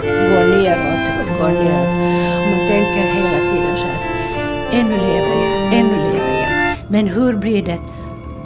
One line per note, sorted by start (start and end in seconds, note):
0.00 0.64 D4
0.00 0.63 F4
0.00 0.61 A4
0.06 0.64 F5
0.62 1.26 C4
0.62 1.27 E4
0.62 4.29 C5
0.62 1.26 G5
1.27 3.09 F3
1.27 4.92 F4
1.27 4.90 A5
3.09 4.01 F4
4.01 4.32 E4
4.33 4.63 D4
4.33 6.15 D5
4.63 4.93 C4
4.90 5.24 A#3
4.90 6.45 G4
4.90 6.13 A#5
5.25 5.52 A3
5.52 6.13 G3
6.15 6.46 C4
6.15 6.46 D#5
6.15 6.75 A5
6.45 6.75 D4
6.45 6.75 F4
6.45 6.75 F5